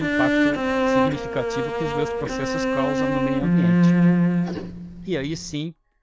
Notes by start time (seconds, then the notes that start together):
0.00 D4
0.55 C4
1.12 A#3
2.28 C4
3.42 F3